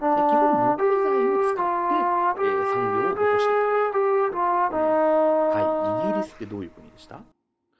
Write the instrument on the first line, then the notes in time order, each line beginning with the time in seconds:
trombone
0.00 D4
0.78 G4
1.56 F4
2.36 G4
3.15 G#4
3.92 G4
4.32 F4
4.71 D#4